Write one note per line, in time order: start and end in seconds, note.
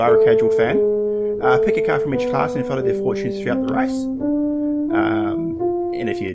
0.04 0.68 A3
0.68 1.37 G#3
1.40 2.10 A3
2.12 2.80 B3
2.80 3.49 G3
3.49 4.18 C4
4.20 4.88 D4
4.88 5.58 E4
5.59 6.29 F4